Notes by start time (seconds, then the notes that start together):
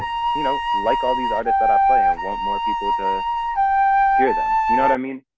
0.00 A#5
1.45 G5
2.16 A#5
3.55 G5
4.25 A5